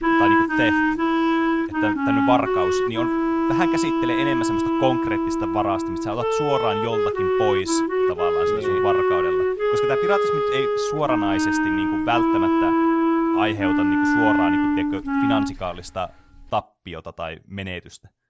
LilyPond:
\new Staff \with { instrumentName = "clarinet" } { \time 4/4 \tempo 4 = 124 e'4 dis'4 e'4. dis'8 | cis'4 fis'4 e'2~ | e'1~ | e'8. a'4. gis'8 fis'4 e'16~ |
e'16 fis'8 gis'4 fis'2 gis'16~ | gis'2~ gis'8. dis'4~ dis'16~ | dis'4 e'2. | d'2. cis'4 | }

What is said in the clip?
tai niin kuin theft, että tämmöinen varkaus, niin on vähän käsittelee enemmän semmoista konkreettista varastamista. Sä otat suoraan joltakin pois tavallaan sillä niin. sun varkaudella. Koska tämä piratismi nyt ei suoranaisesti niin kuin välttämättä aiheuta niin kuin suoraan niin kuin, tiedätkö, finanssikaalista tappiota tai menetystä.